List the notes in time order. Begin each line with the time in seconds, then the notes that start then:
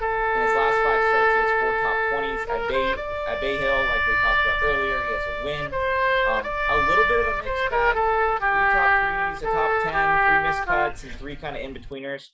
0.00 A4
2.47 A#4
2.72 C5
2.96 D5
5.71 C5
6.43 D5
7.45 C5
7.71 A#4
7.94 A4
8.40 G4
9.43 A4
9.92 G4
10.66 F4